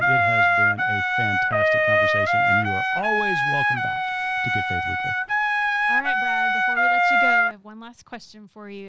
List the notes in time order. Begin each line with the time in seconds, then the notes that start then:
0.00 F5
0.77 F#5
1.51 D#5
2.26 F5
2.64 F#5
3.02 G#5
3.76 F#5
5.27 G#5
6.04 F#5
6.76 F5